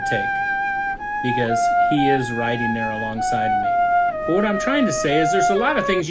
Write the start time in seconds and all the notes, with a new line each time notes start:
0.00 G5
0.98 G#5
1.47 F5
1.96 G5
2.17 G#5
3.15 F#5
3.63 F5
4.11 D#5
5.08 F5
5.55 C#5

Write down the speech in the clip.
take because He is riding there alongside of me. But what I'm trying to say is there's a lot of things